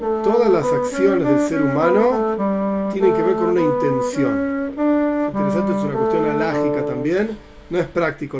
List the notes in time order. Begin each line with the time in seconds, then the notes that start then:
0.00 A3
0.60 B3
0.91 C#4
1.22 D4
1.50 C#4
1.79 B3
2.10 A3
2.37 G3
3.00 A3
3.55 B3
4.12 C#4
4.76 D4
5.32 G3
5.92 A3
6.48 D3